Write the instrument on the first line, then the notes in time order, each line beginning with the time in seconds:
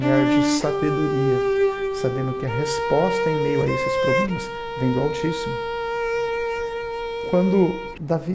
violin
0.01 D4
0.63 G4
2.47 A#4
3.66 C5
4.28 A#4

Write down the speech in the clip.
olhar de sabedoria, sabendo que a resposta em meio a esses problemas vem do Altíssimo. Quando Davi